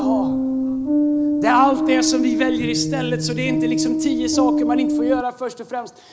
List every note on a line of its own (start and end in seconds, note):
0.00 0.85 C4
0.85 1.72 D4
1.72 2.58 D#4
2.59 3.44 D#3
3.44 4.31 D#4
4.32 5.19 D4